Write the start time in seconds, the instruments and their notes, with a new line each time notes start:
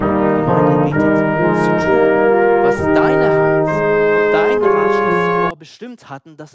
0.00 tuba D#3, trombone G3, horn A#3, trumpet D#4
0.45 tuba D3, trombone F3
0.91 tuba D#3, trombone G3, horn D#4, trumpet A#4
1.37 tuba F3, trombone G#3
1.85 tuba G3, trombone A#3
2.29 horn F4
2.76 tuba D#3, trombone D#4, horn G4
3.66 tuba G#3, horn G#4, trumpet C5
4.60 tuba G3, trombone F4, trumpet C#5
5.05 tuba F3